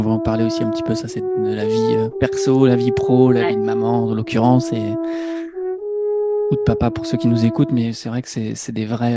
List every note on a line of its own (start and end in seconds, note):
0.00 1.05 E4
1.07 1.57 F#4
1.57 2.10 A4
2.11 4.22 G4
4.22 5.52 E4
5.52 5.78 F#4
5.78 6.82 G#4
6.82 7.87 E4